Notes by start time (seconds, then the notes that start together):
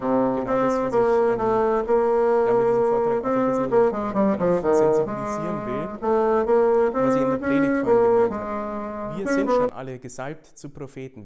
0.00 C3
0.46 C4
0.91 A#3
1.37 A3
1.86 A#3
3.22 C4
3.70 A#3
3.91 G#3
4.13 G3
4.38 F3
4.62 D#3
5.05 G#3
6.01 A3
6.45 A#3
6.93 C4
7.40 C#4
7.85 A#3
8.29 G#3
9.24 C#4
9.45 B3